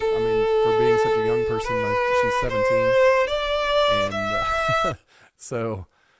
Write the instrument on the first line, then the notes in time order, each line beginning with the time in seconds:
violin
0.00 A4
1.64 B4
2.49 C5
3.27 D5
4.11 E5